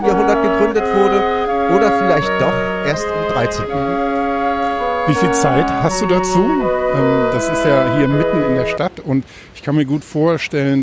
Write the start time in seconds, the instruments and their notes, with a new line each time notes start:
0.00 bassoon A#3, clarinet C#4, oboe C#5, flute F#5
0.33 flute E5
0.73 bassoon C4, clarinet G#4, oboe D#5, flute F#5
1.46 bassoon C#4, oboe C#5, flute F5
2.19 bassoon F#3, clarinet A#4, flute D#5
2.91 bassoon G#3, clarinet G#4, oboe C5
3.66 bassoon C#4, oboe C#5, flute F5
4.78 bassoon B3
5.13 bassoon A#3, clarinet C#4, flute F#5
5.50 bassoon G#3
5.87 bassoon F#3, clarinet F#4, flute A#5
6.58 bassoon B3, oboe B4, flute D#5
6.96 bassoon A#3
7.32 bassoon G#3, clarinet E4, flute E5
8.07 bassoon E3, clarinet G#4, flute D#5